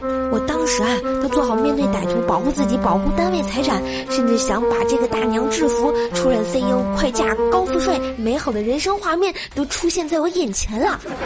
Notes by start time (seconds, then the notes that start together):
0.00 C4
0.51 B3
1.01 C4
1.28 B3
1.50 A3
1.80 G3
2.02 F3
2.56 G3
3.53 C3
4.06 C4
4.59 A#3
5.08 A3
5.58 A#3
6.10 F3
6.59 G3
7.12 A3
7.35 A#3
7.65 C4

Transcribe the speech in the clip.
我当时啊，都做好面对歹徒、保护自己、保护单位财产，甚至想把这个大娘制服、出任 CEO、快嫁、高富帅，美好的人生画面都出现在我眼前了。